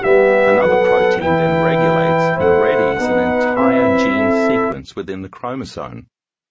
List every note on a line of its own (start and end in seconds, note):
0.00 0.62 G3
0.00 1.20 B3
0.00 0.59 G4
0.00 0.61 E5
0.61 1.22 F#3
0.61 1.21 A4
0.61 1.20 F#5
1.20 2.39 E3
1.20 2.96 E4
1.20 2.35 B4
1.20 2.38 G5
2.35 2.98 A3
2.35 2.94 C5
2.35 3.56 F#5
2.97 3.57 B3
2.97 3.57 D#4
2.97 4.15 B4
3.56 4.72 C4
3.56 4.72 E4
3.56 4.72 E5
4.15 4.72 A4